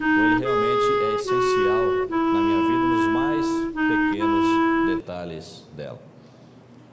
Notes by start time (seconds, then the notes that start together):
0.00 D#4
0.42 G#4
1.24 F#4
2.08 E4
3.73 D#4
4.17 E4